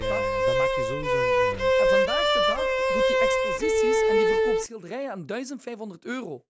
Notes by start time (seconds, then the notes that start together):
0.01 C5
1.03 B4
1.58 C5
2.07 D5
2.56 C5
3.60 A4